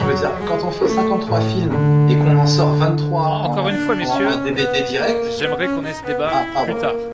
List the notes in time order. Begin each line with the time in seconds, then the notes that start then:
0.00 F#3
0.39 G#3
0.88 A3
1.28 A2
1.72 D3
3.68 D4
4.09 C#4
4.56 B3
4.97 A#3
5.41 B3
5.61 C#4
5.83 D#4
6.03 B3
6.27 E4
6.69 A#3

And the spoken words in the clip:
Je veux dire, quand on fait 53 films et qu'on en sort 23 Encore en, une fois, messieurs, en, en DVD direct. J'aimerais qu'on ait ce débat Ah, plus tard.